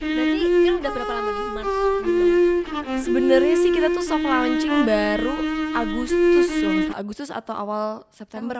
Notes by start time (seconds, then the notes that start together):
0.01 D#4
0.39 F4
0.83 G#4
1.63 G4
2.04 F4
2.66 D#4
2.73 D4
2.84 C4
3.05 F4
4.07 D#4
4.67 D4
4.86 D#4
6.09 F4
6.48 D#4